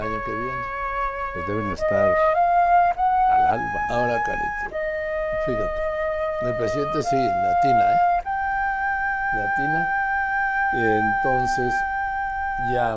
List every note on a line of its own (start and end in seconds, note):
0.00 1.76 C#5
1.77 2.34 D#5
2.34 2.93 F5
2.96 3.51 F#5
3.51 4.69 G#5
4.71 7.03 D#5
7.03 8.21 F5
8.24 12.94 G5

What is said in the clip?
año que viene. pues deben estar al alba. ¿no? Ahora, Carlitos, fíjate, el presidente sí, latina, ¿eh? Latina. Entonces ya